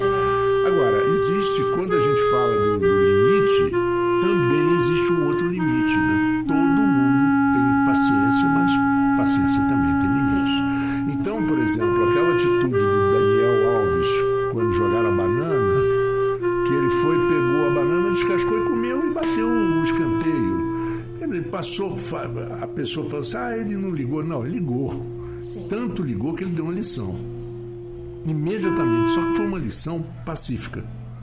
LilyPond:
\new Staff \with { instrumentName = "clarinet" } { \time 4/4 \tempo 4 = 65 g'2 gis'4 g'4 | f'2 dis'4 cis'4~ | cis'1~ | cis'16 dis'8 f'4 g'2 f'16~ |
f'8. g'4 f'2~ f'16~ | f'8. e'2 f'4~ f'16~ | f'1~ | f'2. e'4 | }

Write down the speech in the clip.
É. Agora, existe, quando a gente fala do, do limite, também existe um outro limite, né? Todo mundo tem paciência, mas paciência também tem limites. Sim. Então, por exemplo, aquela atitude do Daniel Alves quando jogaram a banana, que ele foi, pegou a banana, descascou e comeu e bateu o escanteio. Ele passou, a pessoa falou assim: ah, ele não ligou. Não, ele ligou. Sim. Tanto ligou que ele deu uma lição. Imediatamente, só que foi uma lição pacífica.